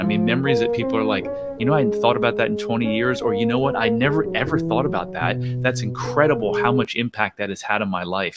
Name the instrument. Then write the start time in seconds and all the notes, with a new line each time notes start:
tuba
0.01 F3
0.45 A#3
0.80 C4
1.23 C#4
1.58 G#3
2.83 C#4
3.20 A#3
3.62 B3
3.80 A#3
4.02 G#3
4.24 F#3
4.46 E3
4.83 F#3
5.20 B2
6.03 B3
6.21 A#3
6.43 G#3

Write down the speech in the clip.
I mean, memories that people are like, you know, I hadn't thought about that in 20 years, or you know what, I never ever thought about that. That's incredible how much impact that has had on my life.